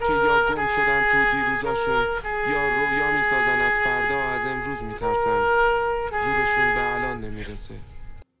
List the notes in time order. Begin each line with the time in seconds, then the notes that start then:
0.00 A#4
0.56 G#4
1.64 A#4
2.23 G#4
5.01 A#4
6.11 G#4